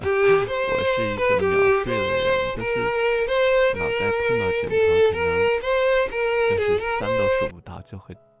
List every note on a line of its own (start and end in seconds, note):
0.03 0.47 G4
0.47 1.17 C5
1.17 1.39 B4
1.39 1.86 G4
1.86 2.56 C5
2.59 3.27 A#4
3.27 3.74 C5
3.74 4.67 A#4
4.70 5.13 A4
5.13 5.60 A#4
5.62 6.09 C5
6.11 6.58 A#4
6.58 6.79 G#4
6.79 7.02 A#4
7.02 7.49 C5